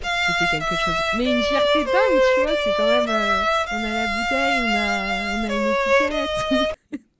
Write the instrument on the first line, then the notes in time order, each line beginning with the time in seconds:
violin
0.03 F5
0.60 E5
1.25 D5
1.85 C5
2.47 D5
3.06 E5
3.66 F5
5.49 C#5
6.11 D#5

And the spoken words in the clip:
C'était quelque chose. Mais une fierté dingue, tu vois. C'est quand même. on a la bouteille, on a, on a une étiquette.